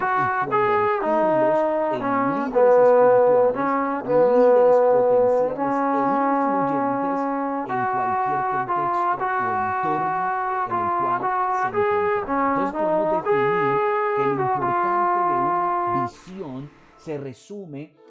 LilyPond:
\new Staff \with { instrumentName = "trombone" } { \time 4/4 \tempo 4 = 119 fis'4 gis'4 dis'2 | cis'4 b2 cis'4 | b2. cis'4~ | cis'2.~ cis'16 fis'8.~ |
fis'4~ fis'16 f'4 fis'4.~ fis'16~ | fis'4~ fis'16 f'4 fis'4 gis'8.~ | gis'16 cis'4 dis'4 gis'4.~ gis'16~ | gis'8 fis'8 f'2. | }